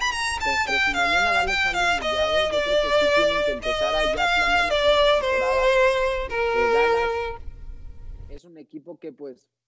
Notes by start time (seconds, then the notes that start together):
0.00 B5
0.11 A#5
0.40 A5
0.66 G5
0.94 F5
1.47 G5
1.73 F5
2.01 D#5
2.51 D5
3.62 D#5
4.16 F5
4.70 D5
5.21 C5
6.29 A#4